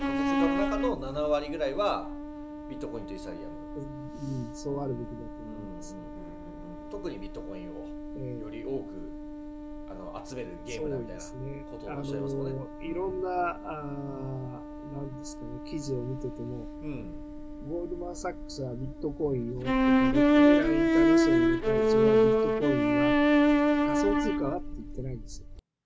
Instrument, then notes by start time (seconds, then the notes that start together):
viola
0.00 C#4
0.95 D4
19.65 C4
20.14 D4
20.62 E4
21.63 A3
22.61 D4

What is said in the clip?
仮想通貨の中の7割ぐらいは、ビットコインとイーサリアム。うん、うんそうあるべきだと思います。うん特にビットコインをええより多く、あの、集めるゲームだみたいなことをおっしゃいますもんね。あのいろんな、あーなんですかね、記事を見てても、うん。ゴールドマン・サックスはビットコインをとか、ロックフェラー・インターナショナルの会長はビットコインは、仮想通貨はって言ってないんですよ。